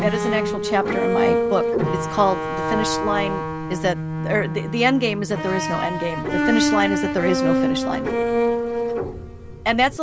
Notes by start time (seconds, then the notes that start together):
0.00 G#3
0.91 A#3
1.81 D#3
5.36 D#4
6.27 D4
7.16 C4
8.07 A#3